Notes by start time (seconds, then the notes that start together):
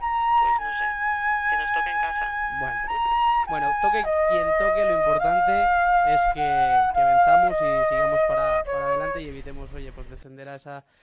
0.00 A#5
0.58 G#5
2.87 A#5
3.46 G#5
4.03 D#5
5.19 F5
6.35 F#5
6.93 F5
7.49 D#5
8.65 C#5